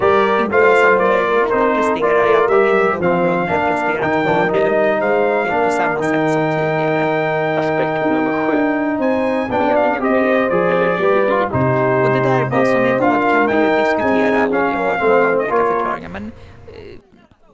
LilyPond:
<<
  \new Staff \with { instrumentName = "trumpet" } { \time 4/4 \tempo 4 = 120 d''4 f''4 d''4 c''4 | d''4 e''4 f''2 | g''4 dis''4 f''2 | g''1~ |
g''2 gis''4 g''8 f''8 | dis''4 d''2 c''4~ | c''4 dis''4 f''4 g''4 | gis''4 f''4.~ f''16 dis''16 cis''4 | }
  \new Staff \with { instrumentName = "horn" } { \time 4/4 ais'4 c''4. ais'4 a'8 | ais'2 c''4 ais'4~ | ais'2 c''4 ais'4~ | ais'1~ |
ais'2 c''4 d''4 | c''2 b'4 g'4~ | g'4 c''4~ c''16 ais'4.~ ais'16 | gis'4. ais'8 c''4 ais'4 | }
  \new Staff \with { instrumentName = "trombone" } { \time 4/4 g'4 f'2 dis'4 | f'4 g'4 c'4 d'4 | dis'8 d'8 dis'2 d'4 | dis'1~ |
dis'2. d'4 | g'4 gis'4 g'8 f'8 dis'4~ | dis'4 g'4 f'4 dis'4~ | dis'4 cis'4 c'4 f'4 | }
  \new Staff \with { instrumentName = "tuba" } { \time 4/4 g4 a4 ais4 c'4 | ais8 a8 g4 f4 ais4 | dis8 f8 g4 gis4 ais4 | dis1 |
dis'4 d'4 c'4 b4 | c'4 f4 g4 c4~ | c4 c'4 d'4 dis'4 | c'4 cis'4 a4 ais4 | }
>>